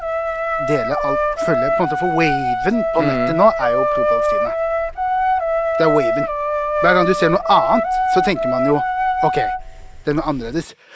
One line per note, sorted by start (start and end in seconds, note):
0.00 0.90 E5
0.90 1.35 D5
1.36 1.80 E5
1.80 2.70 F#5
2.70 3.60 E5
3.60 4.45 D5
4.45 4.90 E5
4.95 5.39 F#5
5.39 6.26 E5
6.26 7.38 D5
7.41 7.84 E5
7.84 8.29 F#5
8.34 8.72 E5
8.72 9.61 F#5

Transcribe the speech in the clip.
dele all Følge på en måte For waven på nettet nå er jo pro-Palestina. Det er waven. Hver gang du ser noe annet, så tenker man jo OK, det er annerledes.